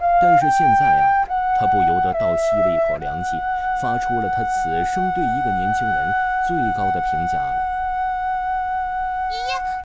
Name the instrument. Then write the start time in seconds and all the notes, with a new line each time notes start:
flute
0.00 F5
0.40 G5
1.27 F#5
2.12 E5
2.98 F#5